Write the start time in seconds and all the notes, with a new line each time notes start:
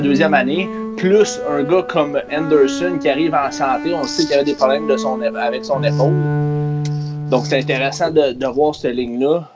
0.00 G3
0.57 A3
1.11 B3
2.27 C#4
3.44 D4
4.58 A3
5.74 D3